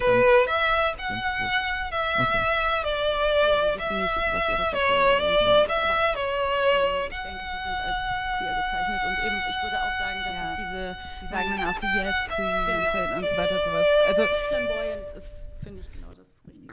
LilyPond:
\new Staff \with { instrumentName = "violin" } { \time 4/4 \tempo 4 = 127 b'4 e''4 fis''2 | e''2 d''2 | e''2 cis''4 d''4 | e''4 cis''2 fis''4~ |
fis''1~ | fis''1 | a''8 g''16 a''16 g''8 fis''8 e''2 | d''1 | }